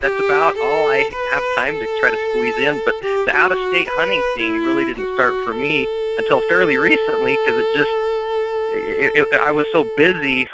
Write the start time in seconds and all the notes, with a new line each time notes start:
0.02 G4
0.55 A4
1.11 B4
1.66 A4
3.01 G4
3.32 F#4
3.85 B4
4.39 E4
4.97 F#4
5.50 A4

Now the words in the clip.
That's about all I have time to try to squeeze in. But the out-of-state hunting thing really didn't start for me until fairly recently because it just it, it, I was so busy.